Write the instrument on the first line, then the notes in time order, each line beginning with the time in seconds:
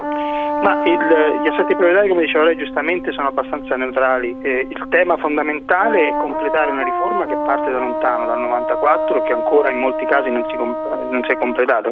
trombone
0.00 D4
1.94 C4
5.79 D4
6.32 D#4
6.79 F4
7.24 D4
7.76 D#4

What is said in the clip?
Ma il, gli assetti prioritari, come diceva lei giustamente, sono abbastanza neutrali. Eh, il tema fondamentale è completare una riforma che parte da lontano, dal 94, che ancora in molti casi non si, non si è completata,